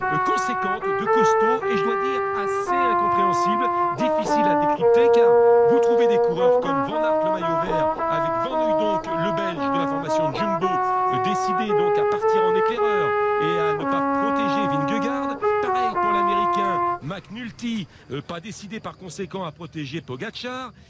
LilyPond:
\new Staff \with { instrumentName = "trombone" } { \time 4/4 \tempo 4 = 113 fis'4. g'8 a'4 g'4~ | g'4 f'2~ f'8 dis'8 | d'4 ais2. | b8 cis'8 dis'4 e'8 dis'8 e'4 |
dis'4 e'4 cis'4 dis'8 e'8 | fis'2 gis'4 a'4 | gis'2 cis'2~ | cis'4 gis'8 fis'8 f'2 | }